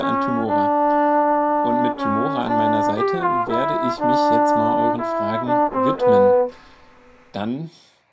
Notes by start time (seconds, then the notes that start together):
0.00 C#4
0.47 D4
1.96 C#4
2.48 D4
2.96 G4
3.21 F4
3.49 E4
3.98 D4
4.97 E4
5.46 D4
5.72 C4
5.98 B3